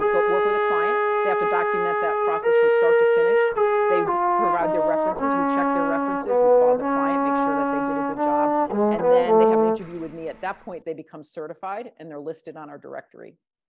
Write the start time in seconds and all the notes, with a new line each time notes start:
0.00 G#4
2.42 A#4
3.56 G#4
4.06 F4
4.61 D#4
5.18 C#4
6.25 B3
6.79 C#4
8.15 D4
8.71 G#3
9.00 B3
9.24 A3